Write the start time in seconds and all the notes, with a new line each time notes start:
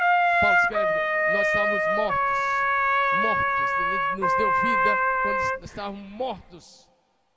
0.00 F5
0.73 D#5
2.09 C#5
4.21 C5